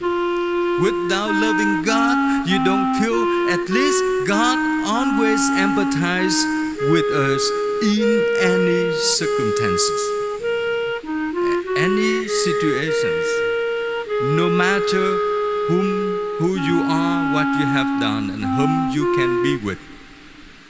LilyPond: \new Staff \with { instrumentName = "clarinet" } { \time 4/4 \tempo 4 = 98 f'2 dis'4 cis'4 | c'4 f'4 fis'4 dis'4 | cis'2 dis'4 gis'4~ | gis'4 ais'2 gis'4~ |
gis'4 ais'4 dis'8 f'8 fis'4 | gis'4 ais'2 gis'4~ | gis'2. cis'4~ | cis'2 c'4 f'4 | }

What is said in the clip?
Without loving God, you don't feel at least God always empathizes with us in any circumstances, any situations, no matter whom who you are, what you have done, and whom you can be with.